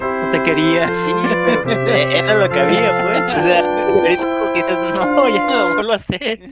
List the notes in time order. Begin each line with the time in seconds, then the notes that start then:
0.00 C4 E4 G4 C5
0.80 F3 F4 A4
1.23 B4 D5
1.64 C3 G4 C5 E5
2.49 F3 A4 F5
3.31 D4 F4 B4 G5
4.16 E4 C5
4.99 D4 F4 F5
5.42 B4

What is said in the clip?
no te querías. Sí, pero e- era lo que había, pues. O sea, Sí. y ahorita es como que dices, no, ya no lo vuelvo a hacer.